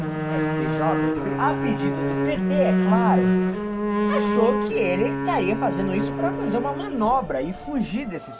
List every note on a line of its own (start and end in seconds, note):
0.00 1.16 D#3
1.16 2.34 C#3
2.36 3.53 F#3
3.53 4.70 G#3
4.70 7.05 C#3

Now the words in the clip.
STJ, a pedido do PT, é claro, achou que ele estaria fazendo isso para fazer uma manobra e fugir desses